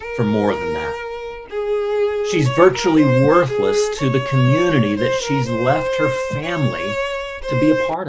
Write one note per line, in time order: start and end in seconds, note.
0.00 1.47 A#4
1.50 2.44 G#4
2.44 2.69 C#5
2.73 2.96 A#4
2.96 3.46 C5
3.48 3.97 G#4
3.97 4.97 C#5
4.97 5.21 C5
5.21 5.45 A#4
5.45 6.42 C5
6.42 7.41 C#5
7.42 7.92 C5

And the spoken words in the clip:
for more than that. She's virtually worthless to the community that she's left her family to be a part